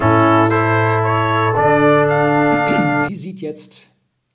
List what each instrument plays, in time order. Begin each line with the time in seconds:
0.00 tuba A2, trombone C#4, horn E4, trumpet A4
0.50 trombone E4, horn A4, trumpet C5
1.03 trumpet C#5
1.55 tuba D3, trombone D4, trumpet D5
2.09 trumpet F5